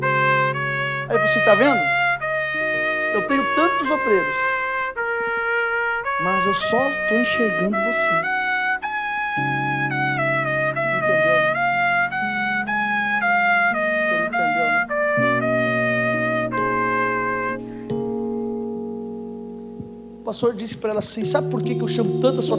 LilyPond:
\new Staff \with { instrumentName = "trumpet" } { \time 4/4 \tempo 4 = 109 c''4 cis''4 dis''4 f''4 | dis''2 cis''4 c''4~ | c''4 ais'2 cis''4 | dis''2 e''4 fis''4 |
gis''2 fis''8 e''8 dis''8 e''8 | dis''4 f''4 fis''4 gis''4 | f''4 dis''4 f''4 d''4 | dis''2 c''2 | }